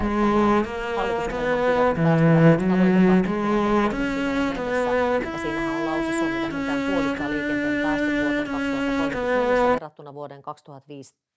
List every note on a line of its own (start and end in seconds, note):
0.00 0.64 G#3
0.65 1.30 A#3
1.30 1.95 B3
1.96 2.58 E3
2.58 3.23 F#3
3.26 3.91 G#3
3.91 4.55 C#4
4.55 5.21 B3
5.24 6.51 E4
6.51 7.16 C#4
7.17 8.46 D4
8.46 9.11 C#4
9.13 9.78 B3